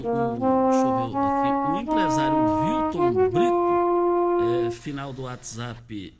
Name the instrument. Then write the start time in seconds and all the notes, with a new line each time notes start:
saxophone
0.00 A#3
0.37 C4
1.08 C#4
1.83 D#4
2.93 F4
3.11 F#4
3.29 F4